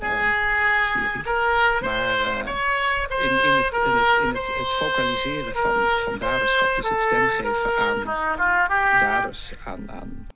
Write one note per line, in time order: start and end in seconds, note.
0.00 1.24 G#4
1.25 1.82 A#4
1.82 2.43 C5
2.46 3.08 C#5
3.10 3.71 C5
3.71 4.33 A#4
4.34 5.55 C5
5.55 6.17 A#4
6.21 6.83 C5
6.83 7.43 A4
7.43 8.05 A#4
8.06 8.36 D#4
8.38 8.69 F4
8.69 9.30 G4